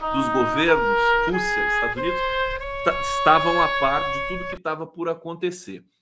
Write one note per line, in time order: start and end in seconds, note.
0.00 0.65 D#4
0.66 1.32 A#4
1.32 1.96 G#4
1.96 2.59 C5
2.59 4.55 C#5